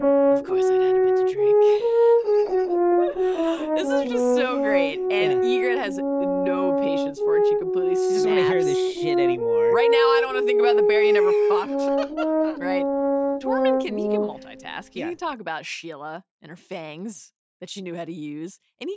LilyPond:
\new Staff \with { instrumentName = "horn" } { \time 4/4 \tempo 4 = 134 cis'4 fis'2 gis'4 | ais'4 gis'8 fis'8 f'4 fis'8 e'8 | dis'8 cis'8 b4 cis'4 fis'4~ | fis'4 cis'2. |
gis'4 fis'2. | f'4 ais'2 gis'4~ | gis'2 cis'4 dis'4 | cis'2 c'4 gis4 | }